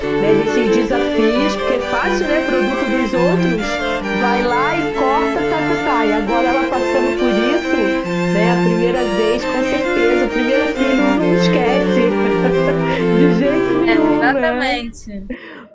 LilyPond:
<<
  \new Staff \with { instrumentName = "violin" } { \time 4/4 \tempo 4 = 134 a'2 d''2 | g''2. a''8 g''8 | f''4 g''4 f''4 e''4 | f''2 g''4 a''4 |
g''2 a''2 | ais''4 a''8 g''8 f''4 g''4 | f''4 c''4 d''8 c''8 ais'4 | c''8 ais'8 a'4 g'4 f'4 | }
  \new Staff \with { instrumentName = "violin" } { \time 4/4 fis'8 g'8 a'4 g'8 a'8 b'8 c''8 | d''8 b'8 c''2. | d''8 c''8 ais'4 a'2~ | a'2 c''2 |
d''4 c''2. | d''4 c''4. ais'4. | c''8 ais'8 a'2 g'4~ | g'4 f'4 e'4 d'4 | }
  \new Staff \with { instrumentName = "viola" } { \time 4/4 d'8 e'8 fis'8 e'8 d'4 g'4~ | g'8 f'8 e'8 f'8 g'8 e'8 f'8 e'8 | d'2. cis'4 | d'2 e'4 f'4~ |
f'4 e'4 f'2~ | f'4 dis'4 f'4 dis'8 d'8 | c'4 f'8 dis'8 d'2 | c'2~ c'8 ais8 a4 | }
  \new Staff \with { instrumentName = "cello" } { \time 4/4 d4 d'8 c'8 b8 a8 g8 a8 | b8 g8 c'8 d'8 e'8 c'8 f4 | ais8 a8 g4 d4 a4 | d4 d'4 c'8 ais8 a4 |
ais4 c'4 f2 | ais4 c'4 d'4 dis'4 | a8 g8 f4 fis4 g8 f8 | e4 f4 c4 d4 | }
>>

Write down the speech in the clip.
né, desses desafios, porque é fácil, né, produto dos outros, vai lá e corta, tá, tá, tá. E agora ela passando por isso, né, a primeira vez, com certeza, o primeiro filho não esquece, de jeito nenhum, é, exatamente. Né?